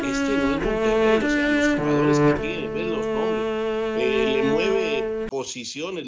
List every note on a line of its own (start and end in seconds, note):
0.00 0.58 C#4
0.63 1.21 A3
1.21 1.77 D4
1.77 2.36 D3
2.36 5.28 A3